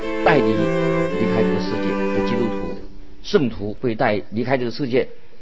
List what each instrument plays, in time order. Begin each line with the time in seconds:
0.00 cello A3, viola E4, violin A4 C5
0.55 cello E3, violin G4
1.08 cello F#3, viola D4, violin A4
1.64 cello G3, violin G4 B4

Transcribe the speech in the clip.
带离离开这个世界，就基督徒、圣徒会带离开这个世界。